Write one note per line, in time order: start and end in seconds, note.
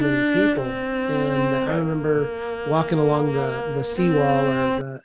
0.00 0.57 D4
0.57 1.70 C4
1.71 3.96 A#3
3.96 4.81 C4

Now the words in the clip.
many people. And right. I remember walking along the the seawall or the